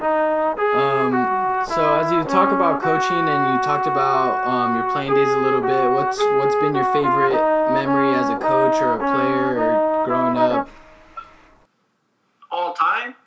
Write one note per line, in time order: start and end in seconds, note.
0.00 0.56 D#4
0.57 1.12 G#4
1.12 1.68 F#4
1.69 2.25 E4
2.26 2.82 C#4
2.82 5.06 F#4
5.07 5.62 G#4
5.62 6.17 F#4
6.17 6.73 G#4
6.74 7.02 F#4
7.02 7.30 F4
7.32 7.84 D#4
7.84 8.40 C#4
8.42 8.98 D#4
9.00 9.56 C#4
9.56 10.09 D#4
10.09 10.36 E4
10.36 10.50 D#4
10.51 10.65 C#4